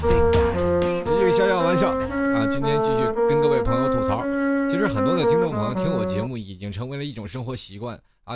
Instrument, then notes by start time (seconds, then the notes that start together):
bassoon
0.02 A#3
0.52 F3
1.04 A#3
1.57 C4
2.08 C#4
2.61 A3
3.14 A#3
3.65 C4
4.17 C#4
4.94 C4
5.20 A#3
5.50 G#3
5.73 F#3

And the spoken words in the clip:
一句小小玩笑啊，今天继续跟各位朋友吐槽。其实很多的听众朋友听我节目已经成为了一种生活习惯啊。